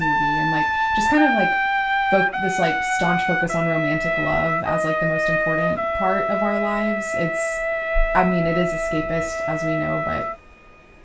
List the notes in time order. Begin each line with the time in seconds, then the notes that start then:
0.00 A5
1.16 G5
2.32 F#5
3.48 E5
4.65 D#5
5.76 E5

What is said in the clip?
movie and like just kind of like fo- this like staunch focus on romantic love as like the most important part of our lives. It's i mean it is escapist as we know but